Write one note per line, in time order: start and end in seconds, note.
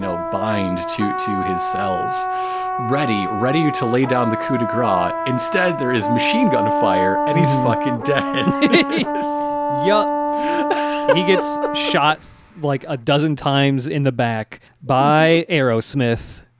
0.00 1.00 E4
1.00 4.00 F#4
4.04 6.00 E4
6.00 8.00 D4
8.02 9.02 C#4
9.02 12.02 D4